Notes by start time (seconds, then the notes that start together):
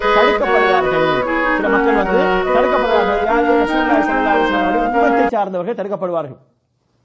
0.00 G#3 G#4 B4 D#5
0.41 A#3 F#4 C#5 F#5
0.78 B3 D#5
0.84 B4
1.21 E4 G#4 C#5
1.43 D#4
1.61 A#3 C#4 F#4 F#5
1.86 G#4
2.03 F#3 F#4 A#4
2.43 B3 B4 D#5
2.85 A#3 G#4 F5
3.06 G#3
3.27 A#3 D4 A#4
3.66 D#4 G5
3.86 D4
4.07 C4 C5
4.31 A#3
4.49 G#3 F5
4.91 A#3 C#4 A#4
5.11 G#4